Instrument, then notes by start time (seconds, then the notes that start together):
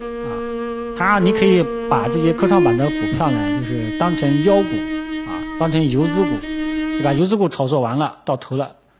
viola
0.00 A#3
1.19 A3
1.61 A#3
2.39 F4
2.80 D#4
3.24 D4
3.62 D#4
5.99 D4
6.42 D#4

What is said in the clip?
啊。它，你可以把这些科创板的股票呢，就是当成妖股啊，当成游资股，你把？游资股炒作完了，到头了，